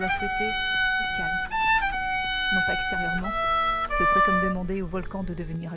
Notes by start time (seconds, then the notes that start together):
0.00 F#5
0.08 G5
0.18 F#5
1.50 A5
1.81 G5
1.92 F#5
3.23 E5
3.89 D5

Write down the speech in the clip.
la souhaiter calme. Non pas extérieurement, ce serait comme demander au volcan de devenir